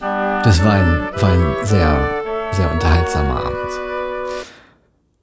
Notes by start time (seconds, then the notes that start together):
0.00 G3 B3 D4 G4
0.55 F#3 D4 A4 D5
1.11 E3 G4 B4 E5
1.38 C#5
1.66 D3 A4 D5 F#5
2.24 A3 C#5 E5
2.75 A#3 F#5
2.81 F#4
3.31 B3 B4 D5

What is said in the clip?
das war ein, war ein sehr, sehr unterhaltsamer Abend.